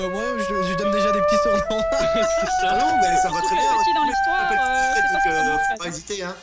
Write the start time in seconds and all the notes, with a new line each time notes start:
0.00 C#5
0.81 D5
1.64 E5
2.45 F#5
3.30 A5
4.11 G5